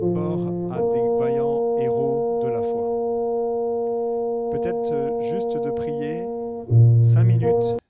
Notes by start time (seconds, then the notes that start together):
0.00 F3
0.74 A#3
6.69 A#2
7.41 A#3